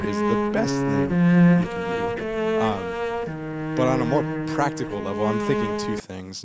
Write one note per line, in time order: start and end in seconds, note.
0.00 0.55 G#3
0.55 1.09 C#3
1.09 1.62 F3
1.62 2.17 A#3
2.19 2.72 A3
2.72 3.27 A#3
3.27 4.89 D#3
4.89 5.99 G#3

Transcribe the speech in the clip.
is the best thing you can do. Um, but on a more practical level, I'm thinking two things.